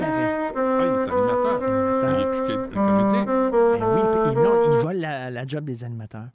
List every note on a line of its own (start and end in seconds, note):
0.00 0.53 D#4
0.54 1.08 C4
1.08 1.59 B3
1.59 2.67 C4
2.74 3.25 G3
3.25 3.51 C4
3.51 3.78 A#3
3.79 4.33 A3
4.34 4.84 A#3